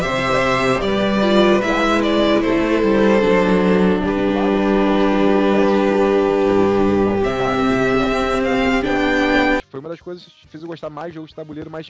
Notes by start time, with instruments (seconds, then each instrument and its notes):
0.00 cello C3, viola G4, violin C5 E5
0.80 cello G3, violin B4 D5
1.22 viola F4
1.61 cello G#3, viola E4, violin E5
2.02 violin D5
2.41 cello A3, violin A4 C5
2.83 cello G3
3.20 cello F#3, viola D4
4.02 cello G3, violin G4 B4
6.43 cello G2
7.22 cello C3, viola C4, violin E5
8.04 cello C4
8.44 violin F5
8.82 cello B3, viola D4, violin G5